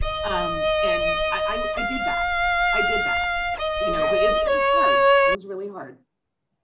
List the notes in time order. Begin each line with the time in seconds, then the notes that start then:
0.02 D#5
1.77 F5
3.59 D#5
4.47 C#5